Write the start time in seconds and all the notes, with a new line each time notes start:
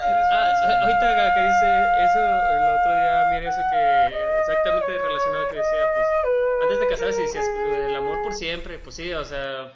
0.00 F5
3.44 F#5
3.73 F5
4.11 D#5
4.81 C#5
5.55 D#5
6.23 B4
6.97 A#4
7.34 G#4